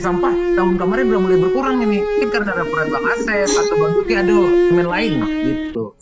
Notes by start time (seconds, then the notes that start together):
0.00 F4
0.79 F#4
1.62 G#4
2.46 A#4
3.30 G#4
4.05 F4
4.90 D#4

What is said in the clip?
sampah tahun kemarin udah mulai berkurang ini. Mungkin karena ada peran Bang Asep atau Bang Yuki ada teman lain gitu.